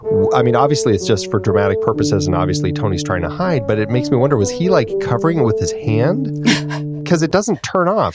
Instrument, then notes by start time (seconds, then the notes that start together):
tuba
0.03 A3
0.99 F#3
1.47 A3
1.93 D3
3.44 C#4
3.91 D4
4.14 C#4
4.40 B3
4.62 A3
4.88 G3
5.35 A3
5.82 D3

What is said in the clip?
I mean, obviously, it's just for dramatic purposes, and obviously, Tony's trying to hide. But it makes me wonder: was he like covering it with his hand? because it doesn't turn off.